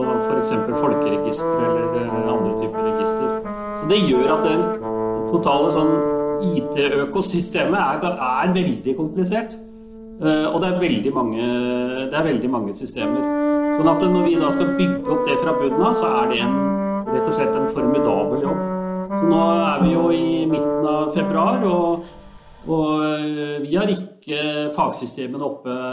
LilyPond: \new Staff \with { instrumentName = "bassoon" } { \time 4/4 \tempo 4 = 88 a4 d4 e4 a,4 | a4 gis4 a4 a,4 | d2 a2~ | a1~ |
a2. d'4~ | d'4 cis'4 b4 a4 | g4 a4 d4 fis4 | g4 c4 d4 g4 | }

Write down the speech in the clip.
f.eks. folkeregistre eller eh, andre typer register. Så det gjør at det totale sånn IT-økosystemet er, er veldig komplisert. Eh, og det er veldig mange, det er veldig mange systemer. Sånn at når vi da skal bygge opp det fra bunnen av, så er det en, rett og slett en formidabel jobb. Så nå er vi jo i midten av februar, og, og eh, vi har ikke fagsystemene oppe